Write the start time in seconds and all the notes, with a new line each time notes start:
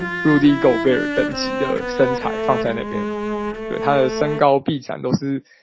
0.00 F4
0.47 E4
0.87 D4
1.32 C4
1.79 B3
2.21 A3
2.68 G#3
3.55 A3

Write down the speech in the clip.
Rudy Gobert 等级的身材放在那边。对，他的身高臂展都是